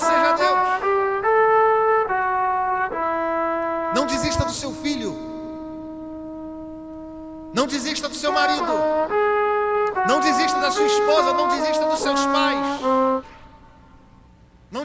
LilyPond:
\new Staff \with { instrumentName = "trombone" } { \time 4/4 \tempo 4 = 145 e'4 fis'4 g'4 a'4~ | a'4 fis'2 e'4~ | e'2. dis'4~ | dis'1~ |
dis'1 | fis'8. f'16 dis'4 gis'2 | fis'2 gis'4 f'4 | dis'4 cis'2 c'4 | }